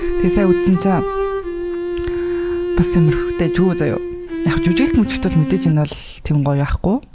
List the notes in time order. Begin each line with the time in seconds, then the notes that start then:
0.00 F4
0.73 G4
1.43 F4
4.30 E4
5.03 C4